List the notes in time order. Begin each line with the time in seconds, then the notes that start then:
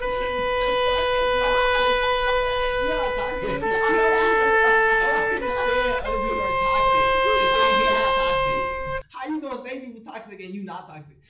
0.00 B4
3.61 A4
5.41 B4
6.04 C5